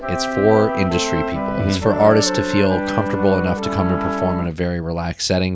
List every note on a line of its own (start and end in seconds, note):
0.00 0.45 C4
0.00 1.79 C4
0.00 0.90 G4
0.00 1.79 E5
0.47 0.87 B3
0.87 1.32 A3
0.87 1.35 C5
1.33 1.77 G3
1.33 1.80 B4
1.79 2.68 F#3
1.79 3.57 D4
1.79 2.68 A4
1.79 2.25 D5
2.25 2.69 C5
2.68 4.47 G3
2.68 3.13 G4
2.68 3.56 B4
3.15 3.60 F#4
3.56 4.47 C#4
3.56 4.48 E4
3.56 4.45 A4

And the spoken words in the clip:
It's for industry people. It's Mm-hmm. for artists to feel comfortable enough to come and perform in a very relaxed setting